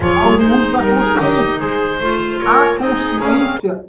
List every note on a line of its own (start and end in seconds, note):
0.00 0.19 F3
0.00 0.39 F4
0.00 0.78 G#4
0.00 0.39 C#5
0.20 0.38 G3
0.38 0.77 G#3
0.38 2.01 D#4
0.38 0.79 C5
0.77 1.17 G3
0.77 0.98 A#4
0.77 1.20 A#4
1.00 1.20 G#4
1.20 1.60 D#3
1.20 1.59 G4
1.20 1.60 D#5
1.59 2.00 G#3
1.59 1.99 G#4
1.59 2.39 C5
1.99 2.40 A3
1.99 2.81 F4
1.99 2.39 C5
2.39 2.77 A#3
2.39 2.81 A#4
2.39 2.79 C#5
2.77 3.17 C4
2.77 3.21 D#4
2.77 3.60 G#4
2.77 3.20 D#5
3.19 3.59 C#4
3.19 3.38 C#4
3.19 3.60 F5
3.38 3.58 C4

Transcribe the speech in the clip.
ao uso da consciência. A consciência,